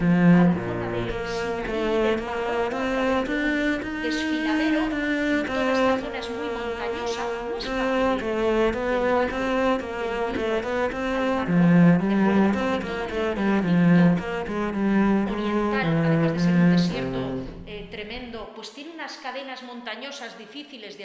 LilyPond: \new Staff \with { instrumentName = "cello" } { \time 4/4 \tempo 4 = 110 f4 ais,4 ais4 a4 | ais4 c'4 d'4 dis'4~ | dis'4 d'4 c'4 ais4~ | ais2 c'4 a4 |
b4 c'4 ais4 a8 b8 | c'4 f4 g4 c'8 ais8 | a8 g8 f4 ais8 gis8 g4 | gis4 e4 f4 c4 | }